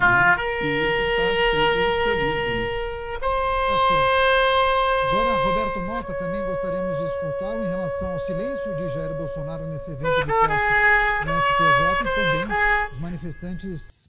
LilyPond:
\new Staff \with { instrumentName = "oboe" } { \time 4/4 \tempo 4 = 149 f'4 ais'2.~ | ais'1 | c''1~ | c''2. cis''4~ |
cis''1~ | cis''1~ | cis''4 b'8 a'8 gis'2 | cis''2 c''4 gis'4 | }